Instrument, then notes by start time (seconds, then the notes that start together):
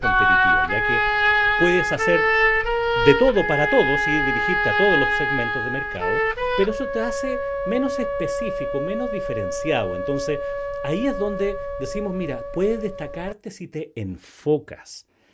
oboe
0.02 F#4
0.68 G#4
1.98 A4
2.64 A#4
3.35 G#4
5.99 A4
6.37 B4
6.67 C#5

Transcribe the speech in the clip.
competitiva, ya que puedes hacer de todo para todos y dirigirte a todos los segmentos de mercado, pero eso te hace menos específico, menos diferenciado. Entonces, ahí es donde decimos, mira, puedes destacarte si te enfocas